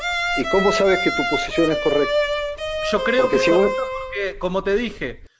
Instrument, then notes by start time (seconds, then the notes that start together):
violin
0.00 F5
0.43 E5
0.83 F5
1.50 D#5
1.70 D5
2.57 D#5
2.96 C5